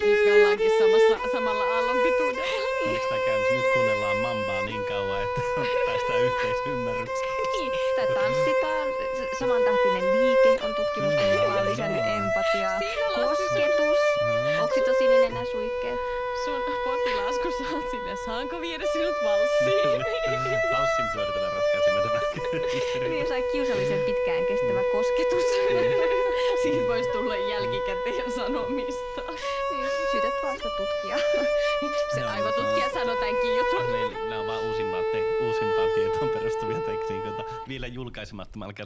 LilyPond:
\new Staff \with { instrumentName = "violin" } { \time 4/4 \tempo 4 = 51 gis'8 a'8 b'4 c''2 | b'2 c''2 | b'8 c''8 d''4 e''4 d''4~ | d''8 c''8 b'2. |
d''4 e''4 d''4 b'4~ | b'1~ | b'4 cis''4 d''4. cis''8 | b'4 a'2. | }